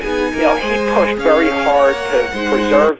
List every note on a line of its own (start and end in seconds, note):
0.00 0.32 B3
0.00 0.59 D#4
0.00 0.31 G#4
0.00 1.15 G#5
0.31 0.61 A#3
0.31 0.59 A#4
0.59 1.17 G#3
0.59 1.76 G#4
0.59 1.16 C5
1.17 1.74 C#4
1.17 2.32 C#5
1.17 1.75 F5
1.74 2.32 A#3
1.74 2.33 A#4
1.74 2.89 F#5
2.32 2.89 G#3
2.32 2.89 D#4
2.32 2.89 C5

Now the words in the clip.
you know he pushed very hard to preserve